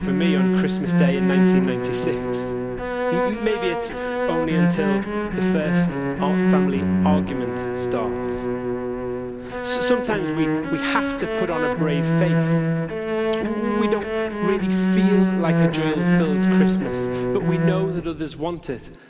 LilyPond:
\new Staff \with { instrumentName = "cello" } { \time 4/4 \tempo 4 = 107 fis4. f8 fis4 b,4~ | b,4 b4 ais4 b4 | f8 g8 gis8 fis8 f8 cis8 fis4 | fis,4 b,2.~ |
b,4 b4 dis4 cis'4 | a8 b8 e2 a4 | gis4 a8 gis8 fis4. e8 | dis8 f8 fis4 b,4 e4 | }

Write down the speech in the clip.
for me on Christmas Day in 1996. Maybe it's only until the first family argument starts. Sometimes we, we have to put on a brave face we don't really feel like a joy filled Christmas, but we know that others want it.